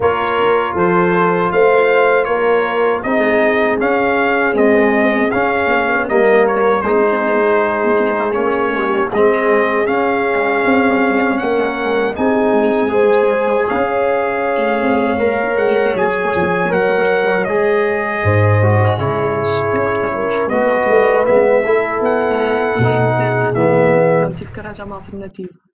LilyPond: <<
  \new Staff \with { instrumentName = "trumpet" } { \time 4/4 \tempo 4 = 79 cis''4 c''4 f''4 cis''4 | dis''4 f''4 dis''4 f''4 | dis''8 cis''8 c''2 cis''4 | dis''4 f''2 fis''4 |
gis''2 f''2~ | f''8 fis''8 gis''4 fis''4 dis''4~ | dis''4 cis''2 dis''4 | e''4 fis''2 e''4 | }
  \new Staff \with { instrumentName = "horn" } { \time 4/4 ais'4 a'4 c''4 ais'4 | gis'1 | ais'4 gis'2~ gis'8 g'8 | gis'2. ais'4 |
gis'4 c''4 cis''2~ | cis''1 | c''4 gis'4. ais'8 b'4~ | b'8 a'2 gis'4. | }
  \new Staff \with { instrumentName = "trombone" } { \time 4/4 f'1 | dis'4 cis'4 gis4 cis'4 | ais4 dis'2 cis'4 | c'4 cis'2. |
dis'4 gis'2. | ais'4 gis'4 ais'4 gis'4~ | gis'8 fis'8 e'2 fis'4 | b8 e'4. dis'4 b4 | }
  \new Staff \with { instrumentName = "tuba" } { \time 4/4 ais4 f4 a4 ais4 | c'4 cis'4 c'4 cis'4 | g4 gis2 ais4 | gis4 cis'4 c'4 ais4 |
c'4 gis4 cis'4. c'8 | ais8 gis8 fis8 f8 fis4 gis4 | gis,4 cis4 cis'4 b8 a8 | gis8 a8 b4 b,4 e4 | }
>>